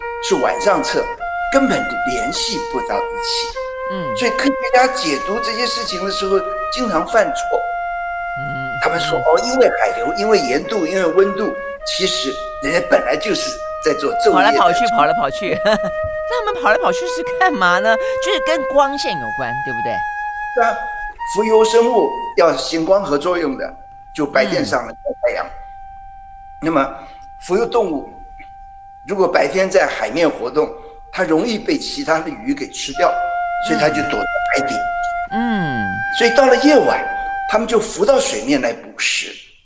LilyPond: \new Staff \with { instrumentName = "flute" } { \time 4/4 \tempo 4 = 51 ais'4 f''4 ais'4 c''4 | cis''4 dis''4 f''2~ | f''4 cis''4 dis''2 | f''4 dis''4 b'4 c''4 |
gis''2 ais''4 g''4~ | g''1~ | g''1 | f''2 g''2 | }